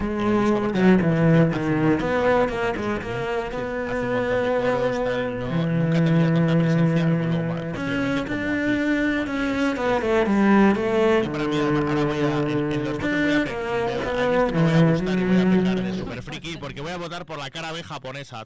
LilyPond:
\new Staff \with { instrumentName = "cello" } { \time 4/4 \tempo 4 = 120 gis4. fis8 e4 dis4 | b4 ais8 gis8 ais4 b4~ | b2. e4~ | e2.~ e8 cis'8~ |
cis'8 d'2 cis'4 b8 | a8 g4 a4 d4.~ | d2 d'4 ais4 | b4 e4 fis2 | }